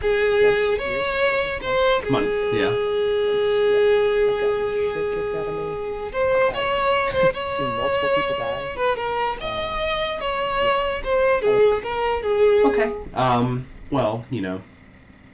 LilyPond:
\new Staff \with { instrumentName = "violin" } { \time 4/4 \tempo 4 = 147 gis'2 cis''2 | c''4 gis'2.~ | gis'1~ | gis'2. c''4 |
cis''4. c''8 cis''2~ | cis''4. b'8 ais'4 dis''4~ | dis''4 cis''2 c''4 | gis'4 ais'4 gis'2 | }